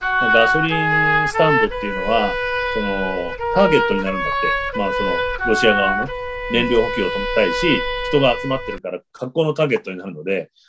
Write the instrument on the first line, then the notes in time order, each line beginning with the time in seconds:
oboe
0.01 F#4
0.69 G#4
1.33 A4
1.70 B4
3.38 A#4
4.05 C#5
4.73 B4
5.38 F#4
6.07 B4